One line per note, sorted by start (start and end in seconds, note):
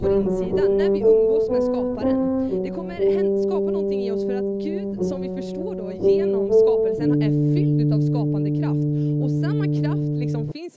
0.01 0.24 G3
0.24 0.49 F#3
0.51 1.00 G3
1.00 1.48 A3
1.48 1.98 B3
2.01 2.49 C4
2.49 2.97 F#3
2.97 4.97 G3
4.98 5.98 F#3
6.01 6.48 G3
6.48 6.97 A3
6.97 10.47 D3